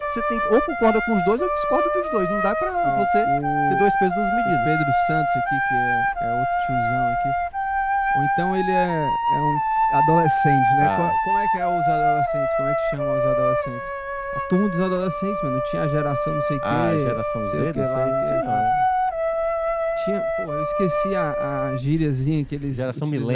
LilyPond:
\new Staff \with { instrumentName = "flute" } { \time 4/4 \tempo 4 = 88 d''4 f''4 d''4 dis''4 | f''4 g''4 f''2 | g''4 f''2 g''4~ | g''8 gis''8 ais''4 a''4 g''4 |
a''4 f''4 e''4 d''4 | cis''2 d''2~ | d''2 e''4 fis''4 | e''2 d''2 | }